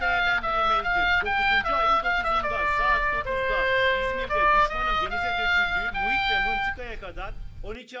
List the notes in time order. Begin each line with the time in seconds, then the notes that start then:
0.00 F5
0.42 E5
0.83 F5
1.25 G5
1.64 E5
2.03 F5
2.23 E5
2.42 D5
3.25 C5
4.29 D5
4.68 D#5
5.10 F5
5.94 G5